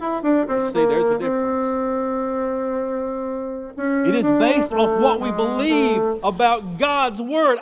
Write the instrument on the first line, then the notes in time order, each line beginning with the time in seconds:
bassoon
0.00 E4
0.22 D4
0.47 C4
0.73 A#3
1.20 C4
3.76 C#4
4.21 D4
4.70 A3
5.19 G#3
5.68 A3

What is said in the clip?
You see, there's a difference. It is based off what we believe about God's Word.